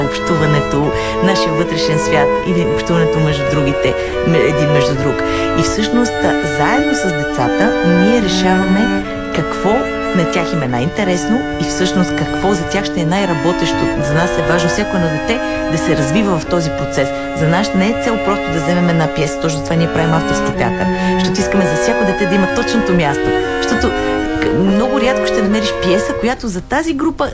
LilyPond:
<<
  \new Staff \with { instrumentName = "violin" } { \time 4/4 \tempo 4 = 73 e''4 cis''4 b'4 cis''4~ | cis''4 d''4 e''4 fis''4~ | fis''4 g''4 fis''4 e''4~ | e''4 fis''2. |
a''4 gis''2. | f''1 | fis''4 a''4 gis''2 | fis''2 dis''4 cis''4 | }
  \new Staff \with { instrumentName = "horn" } { \time 4/4 b'4 a'4 b'4 a'4 | cis''4 b'4 a'2~ | a'4 b'4 a'2~ | a'1~ |
a'4 d''4 dis''2 | cis''1~ | cis''2 d''4 cis''8 b'8 | ais'4 gis'8 ais'8 c''4 ais'4 | }
  \new Staff \with { instrumentName = "cello" } { \time 4/4 e'1 | fis'2 e'4 d'4~ | d'2. cis'4~ | cis'4 d'2. |
e'4 f'4 dis'2 | gis'1 | cis'4 fis'2 f'4 | fis'8 f'8 dis'4 gis'8 fis'8 f'4 | }
  \new Staff \with { instrumentName = "cello" } { \time 4/4 gis4 a4 gis4 a4 | ais4 b4 cis'4 d'4~ | d'4 b4 fis8 g8 a4~ | a4 d2. |
cis'4 b4 c'2 | cis'1 | a8 gis8 fis4 b4 cis'4 | dis'8 cis'8 c'8 ais8 gis4 ais4 | }
>>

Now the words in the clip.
общуването, нашия вътрешен свят или общуването между другите, един между друг. И всъщност, заедно с децата, ние решаваме какво на тях им е най-интересно и всъщност какво за тях ще е най-работещо. За нас е важно всяко едно дете да се развива в този процес. За нас не е цел просто да вземем една пиеса, точно това ние правим авторски театър, защото искаме за всяко дете да има точното място. Защото много рядко ще намериш пиеса, която за тази група,